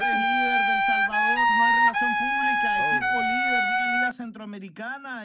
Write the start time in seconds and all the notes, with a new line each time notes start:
0.00 G5
1.11 G#5
1.36 A#5
1.93 G#5
3.01 F#5